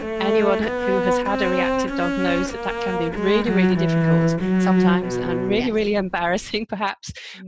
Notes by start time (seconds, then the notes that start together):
0.00 A3
0.64 B3
1.26 C4
1.88 C#4
2.49 A#3
3.15 G#3
3.47 F#3
3.75 E3
4.40 F#3
5.02 B2